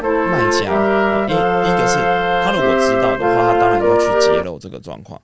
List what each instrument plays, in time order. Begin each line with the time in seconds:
0.00 bassoon A3, clarinet E4, oboe A4, flute C5
0.31 clarinet F4
0.66 bassoon G3, clarinet G4, oboe A#4, flute E5
1.27 bassoon F3, clarinet A4, oboe C5, flute F5
2.55 bassoon C4, clarinet G4, flute E5
3.18 bassoon A3, clarinet F4, flute F5
3.79 bassoon A#3, oboe A#4, flute D5
4.10 clarinet G4